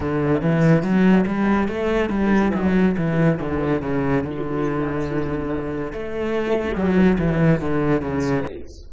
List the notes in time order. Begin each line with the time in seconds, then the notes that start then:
0.00 D3
0.41 E3
0.82 F#3
1.26 G3
1.67 A3
2.09 G3
2.54 F#3
2.97 E3
3.39 D3
3.81 C#3
4.23 D3
5.92 A3
6.75 F#3
7.18 E3
7.61 D3
8.01 C#3